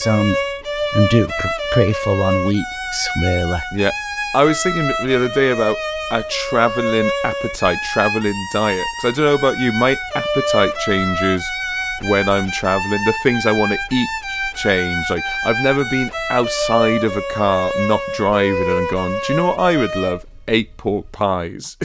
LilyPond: \new Staff \with { instrumentName = "violin" } { \time 4/4 \tempo 4 = 95 cis''4 d''4 e''8 d''8 cis''4 | fis''2 gis''4 e''4 | dis''2 cis''2 | gis''4 ais''4. fis''4. |
d''4 e''4 fis''4 g''8 fis''16 g''16 | a''4 g''4 a''8 g''8 fis''4 | g''4 fis''8 e''8 d''4 cis''4~ | cis''4 b'4 cis''4 dis''4 | }